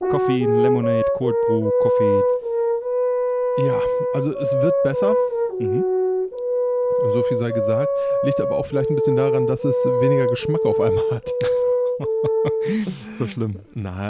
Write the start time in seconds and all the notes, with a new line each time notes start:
0.01 F#4
0.39 G#4
0.80 C#5
1.22 A#4
1.61 B4
2.41 A#4
2.81 B4
4.32 C#5
4.91 B4
5.30 A#4
5.49 F#4
6.31 B4
7.47 C#5
8.70 A4
9.58 B4
10.39 A4
11.23 B4
12.01 A4